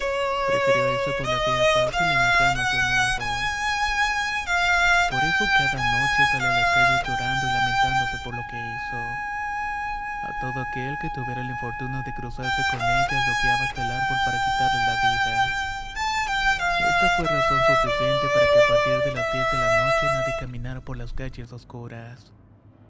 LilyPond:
\new Staff \with { instrumentName = "violin" } { \time 4/4 \tempo 4 = 94 cis''2 dis''4 f''4 | fis''4 gis''2 f''4 | g''4 gis''4 f''4 g''4~ | g''4 gis''2.~ |
gis''2.~ gis''8 g''8 | f''8 gis''4 g''2~ g''8~ | g''4 a''8 g''8 f''4 e''4 | d''2 e''2 | }